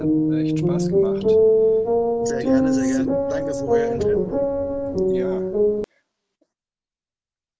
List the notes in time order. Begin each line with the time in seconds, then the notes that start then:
0.00 D#3
0.61 F3
0.91 G3
1.23 A3
1.85 A#3
2.44 C4
3.07 C#4
3.67 A#3
3.99 G#3
4.14 F#3
4.31 C#4
4.94 F#3
5.52 G#3